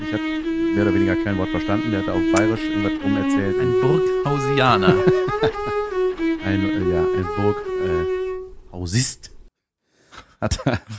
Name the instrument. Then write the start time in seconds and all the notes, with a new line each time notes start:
viola
0.00 D#4
0.43 E4
1.27 D#4
2.12 E4
2.56 D#4
3.00 C#4
3.41 F#4
4.24 G#4
4.68 F#4
5.28 G#4
5.39 A4
5.53 G#4
5.91 F#4
6.18 E4
6.38 D#4
6.80 F#4
7.23 G#4
7.64 F#4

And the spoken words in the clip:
Ich hatte mehr oder weniger kein Wort verstanden. Der hat auf Bayerisch irgendwas drum erzählt. Ein Burghausianer. ein, äh, ja, ein Burghausist äh, hat da